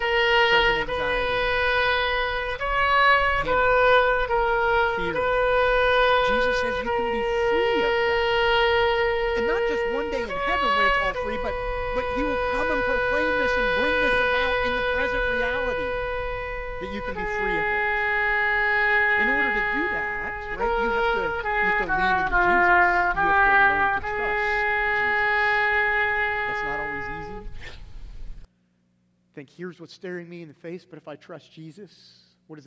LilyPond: \new Staff \with { instrumentName = "oboe" } { \time 4/4 \tempo 4 = 70 ais'4 b'2 cis''4 | b'4 ais'4 b'2 | ais'1 | cis''4 b'2.~ |
b'1 | gis'1 | ais'4 gis'8 fis'8 f'4 g'4 | gis'1 | }